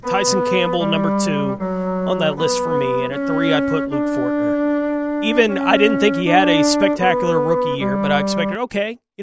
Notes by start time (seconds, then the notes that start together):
0.03 B3
0.78 G3
1.59 F#3
2.36 B3
3.10 C#4
3.90 D4
5.47 C#4
6.24 D4
6.98 B3
7.79 G3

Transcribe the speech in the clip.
Tyson Campbell, number two on that list for me. And at three, I'd put Luke Fortner. Even I didn't think he had a spectacular rookie year, but I expected, okay, you